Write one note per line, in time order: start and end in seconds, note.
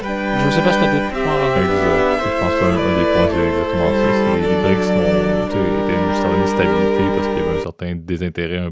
0.00 1.09 G3
0.00 1.11 B4
0.00 1.13 G5
0.07 1.14 D4
1.10 1.64 C4
1.10 1.68 C4
1.10 2.17 G4
1.10 2.76 E5
1.66 2.19 B3
1.66 2.21 D4
2.17 3.83 A3
2.17 4.39 E4
2.17 2.72 C5
2.75 3.29 B4
2.75 3.30 D5
3.30 5.48 A4
3.30 4.40 C5
3.84 4.38 G3
4.38 5.47 F#3
4.38 7.64 D4
4.38 5.49 D5
5.47 7.64 G3
5.47 7.64 G4
5.47 7.64 A#4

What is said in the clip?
Je ne sais pas si tu as d'autres points à rajouter. Exact. Je pense qu'un des points, c'est exactement ça. C'est les, BRICS ont, étaient une certaine stabilité parce qu'il y avait un certain désintérêt